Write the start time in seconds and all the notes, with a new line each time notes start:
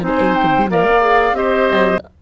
0.00 C4 D#4 C5 G#5
0.34 G5
0.69 A#3 A#4 D5 F5
1.01 G#4
1.32 C4 G4 C5 D#5